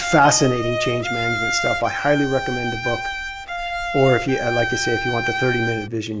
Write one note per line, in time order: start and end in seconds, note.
0.00 0.20 F5
0.21 1.02 D#5
1.02 1.83 F5
1.84 3.46 G5
3.47 4.27 F5
4.27 5.88 G5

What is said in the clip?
fascinating change management stuff. I highly recommend the book. Or if you, uh, like I say, if you want the 30 minute vision,